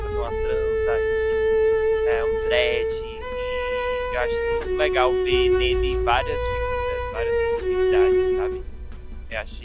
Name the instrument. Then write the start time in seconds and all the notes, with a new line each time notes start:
viola
0.00 G#4
0.26 A4
3.21 B4
4.18 A#4
4.64 F#4
6.16 B4
7.14 A#4
7.61 F#4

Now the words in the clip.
fazer uma trança, enfim, é, um dread. E eu acho isso muito legal ver nele várias figuras, várias possibilidades, sabe? Eu acho